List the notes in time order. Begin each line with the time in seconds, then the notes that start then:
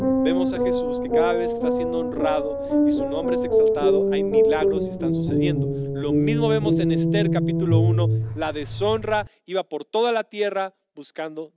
0.00 C4
0.54 B3
1.10 A#3
1.60 B3
2.18 C#4
2.69 D4
2.97 C#4
3.23 B3
3.50 A3
3.80 G3
4.31 A3
4.59 G3
4.73 F#3
5.00 E3
5.28 D3
5.53 C#3
6.07 D3
6.62 E3
7.69 A2